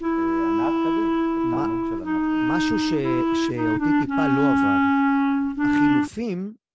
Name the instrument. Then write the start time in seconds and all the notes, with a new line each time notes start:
clarinet
0.00 E4
2.02 D#4
3.00 E4
3.54 D#4
3.78 D4
4.06 C#4
5.55 D4